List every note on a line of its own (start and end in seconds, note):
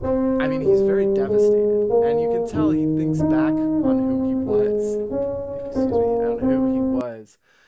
0.02 0.63 C4
0.63 1.27 G3
1.27 1.89 G#3
1.89 2.53 A#3
2.54 3.18 D#3
3.19 3.82 D#4
3.82 4.46 C4
4.47 5.10 G#3
5.10 5.74 C#4
5.74 5.90 C4
5.91 6.39 A#3
6.41 7.01 C4